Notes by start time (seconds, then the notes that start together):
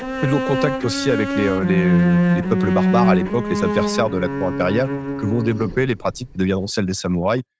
0.00 C4
0.83 C#4
1.62 F3
2.44 F#3
3.28 G#3
4.06 C#3